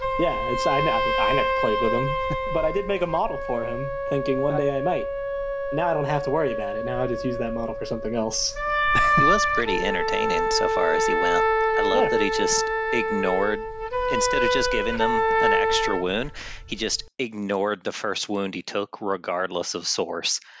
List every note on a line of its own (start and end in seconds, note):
0.00 3.20 C5
3.20 8.55 C#5
8.55 9.62 D5
9.65 13.91 A4
13.91 14.98 B4
14.98 16.05 A4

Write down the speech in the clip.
Yeah, it's I, I mean I never played with him, but I did make a model for him, thinking one day I might. Now I don't have to worry about it. Now I just use that model for something else. he was pretty entertaining so far as he went. I love Yeah. that he just ignored instead of just giving them an extra wound, he just ignored the first wound he took regardless of source.